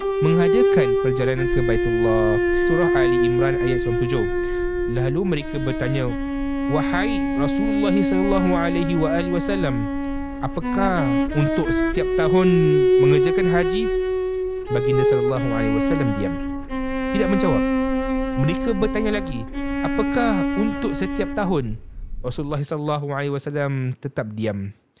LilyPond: \new Staff \with { instrumentName = "viola" } { \time 4/4 \tempo 4 = 89 g'2 f'2~ | f'1 | dis'4 cis'2.~ | cis'2.~ cis'8. b16~ |
b16 cis'8 dis'8 e'8 fis'2~ fis'16~ | fis'4.~ fis'16 gis'4 cis'4~ cis'16~ | cis'8. c'2.~ c'16~ | c'4 cis'2. | }